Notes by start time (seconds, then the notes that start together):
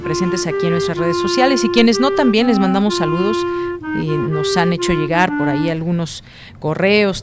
0.00 F4
0.47 G4
0.93 F4
1.89 G4
2.35 C4
2.86 F4
3.79 D#4
4.05 F4
4.29 G4
4.75 F4
5.09 D#4
5.24 D4